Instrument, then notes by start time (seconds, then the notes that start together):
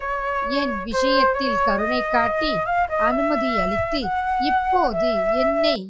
flute
0.00 C#5
0.92 C5
1.34 C#5
1.77 D#5
2.65 F5
2.88 D#5
3.11 E5
4.01 F#5
4.91 E5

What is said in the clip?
என் விஷயத்தில் கருணை காட்டி அனுமதி அளித்து இப்போது என்னை